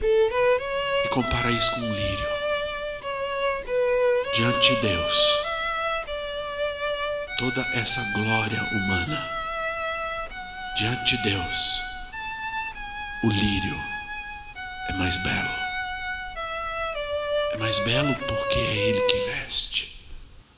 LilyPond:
\new Staff \with { instrumentName = "violin" } { \time 4/4 \tempo 4 = 99 a'8 b'8 cis''4 e''4 d''4~ | d''4 cis''4 b'4 cis''4 | d''4 e''4 d''2 | fis''4 g''4 fis''4 e''4~ |
e''4 fis''2. | a''4 gis''2. | fis''2. e''4 | d''4 cis''8 d''16 e''16 cis''4 b'4 | }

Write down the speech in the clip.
e compara isso com um lírio diante de Deus toda essa glória humana diante de Deus, o lírio é mais belo. É mais belo porque é Ele que veste.